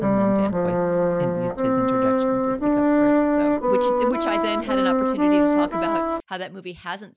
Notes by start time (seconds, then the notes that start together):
0.00 G3
0.51 F3
1.55 C4
2.60 D4
3.60 B3
4.11 E4
4.66 C4
5.16 D4
5.71 E4